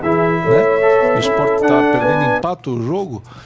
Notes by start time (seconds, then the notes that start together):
0.00 E3 E4 G#4 E5
0.43 A3 C#5
0.82 A4
1.01 B3
1.19 C#4 E4 A4
1.60 D4 F#5
2.00 B3 B4 G#5